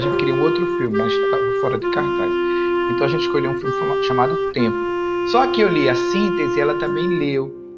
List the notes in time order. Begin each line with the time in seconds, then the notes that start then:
0.00 F4
0.91 G4
1.81 F4
3.62 G4
4.55 F4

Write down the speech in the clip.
gente queria um outro filme, mas estava fora de cartaz. Então a gente escolheu um filme chamado Tempo. Só que eu li a síntese, ela também leu.